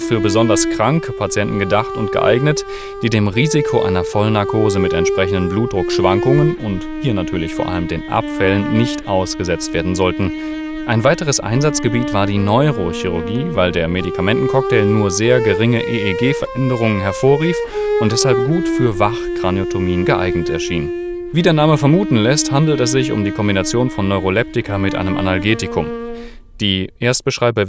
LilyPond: \new Staff \with { instrumentName = "viola" } { \time 4/4 \tempo 4 = 73 e'4 g'2. | a'4 g'2 f'4 | dis'2 d'4 dis'4~ | dis'2 d'4 ais4~ |
ais4 g'4. a'8 ais'4 | c''4 ais'8 gis'8 g'8 e'8 f'4~ | f'2 dis'2~ | dis'2 d'4 ais4 | }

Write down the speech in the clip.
für besonders kranke Patienten gedacht und geeignet, die dem Risiko einer Vollnarkose mit entsprechenden Blutdruckschwankungen und hier natürlich vor allem den Abfällen nicht ausgesetzt werden sollten. Ein weiteres Einsatzgebiet war die Neurochirurgie, weil der Medikamentencocktail nur sehr geringe EEG-Veränderungen hervorrief und deshalb gut für Wachkraniotomien geeignet erschien. Wie der Name vermuten lässt, handelt es sich um die Kombination von Neuroleptika mit einem Analgetikum. Die Erstbeschreiber